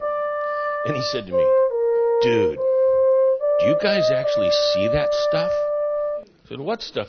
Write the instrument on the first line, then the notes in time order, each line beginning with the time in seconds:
horn
0.00 D5
1.30 C5
1.70 A#4
2.56 C5
3.40 D5
3.81 D#5
4.23 D5